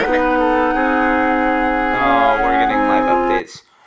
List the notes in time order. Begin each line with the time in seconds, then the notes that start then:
0.00 B3 D#4 B4 F#5
0.39 A4
0.74 C4 G#4
1.98 C#4 F5
2.35 F#5
2.67 C4 D#4 G#5
3.06 F4